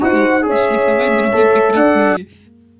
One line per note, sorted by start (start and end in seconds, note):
0.00 0.45 D#4
0.00 0.42 F#4
0.00 0.45 C5
0.00 0.46 F#5
0.42 1.32 C#4
0.42 1.29 G#4
0.42 1.76 C#5
0.50 1.75 E5
1.32 1.74 A3
1.32 2.17 A4
1.74 2.17 D4
1.74 2.17 D5
1.74 2.17 F#5